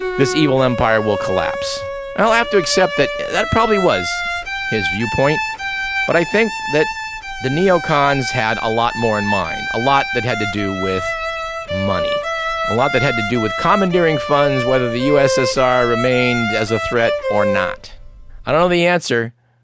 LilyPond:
\new Staff \with { instrumentName = "violin" } { \time 4/4 \tempo 4 = 108 fis'4 cis''2. | d''2 e''4 f''4 | g''4 a''4 g''4 a''4~ | a''4 g''2. |
a''4 g''4. f''8 e''4~ | e''4 d''4 e''4 f''4 | e''4 d''2 c''4 | e''4 f''4 e''8 d''8 c''4 | }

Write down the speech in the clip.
this evil empire will collapse. I'll have to accept that that probably was his viewpoint, but I think that the neocons had a lot more in mind, a lot that had to do with money, a lot that had to do with commandeering funds, whether the USSR remained as a threat or not. I don't know the answer,